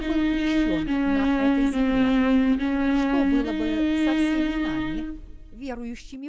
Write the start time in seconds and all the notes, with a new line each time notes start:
0.00 D#4
0.86 C#4
1.72 C4
2.58 C#4
3.44 D#4